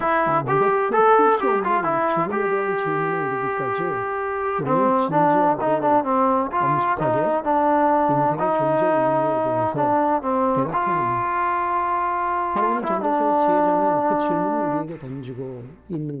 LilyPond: \new Staff \with { instrumentName = "trombone" } { \time 4/4 \tempo 4 = 129 e'4 g'4 a'4 g'8 f'8 | e'4 g'2.~ | g'2 c'4 d'4 | dis'8 d'8 c'4 f'4 dis'4 |
d'2 dis'2~ | dis'4 d'4 c'4 f'4~ | f'2.~ f'8 e'8 | d'1 | }